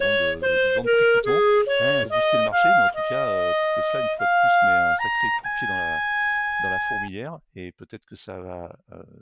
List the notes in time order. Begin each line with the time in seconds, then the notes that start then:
0.00 C#5
0.41 C5
0.84 A#4
1.23 G#4
1.66 C#5
2.09 D#5
2.51 F5
2.93 D#5
4.18 F5
4.98 A#5
5.43 G#5